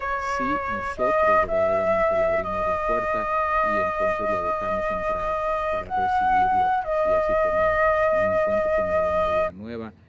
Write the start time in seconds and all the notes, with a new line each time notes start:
0.00 C#5
0.97 D#5
1.47 E5
2.43 D#5
5.87 F#5
6.84 D#5